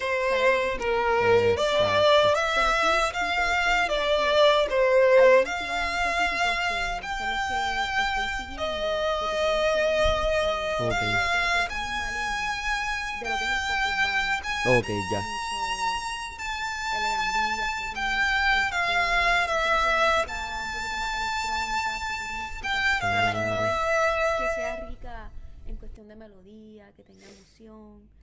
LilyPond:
\new Staff \with { instrumentName = "violin" } { \time 4/4 \tempo 4 = 77 c''4 ais'4 d''4 e''4 | f''4 d''4 c''4 f''4~ | f''4 g''2 dis''4~ | dis''2 f''4 gis''4~ |
gis''4 g''4. gis''8 ais''4~ | ais''4 a''2 g''4 | f''4 e''4 a''2~ | a''4 g''8 f''8 e''2 | }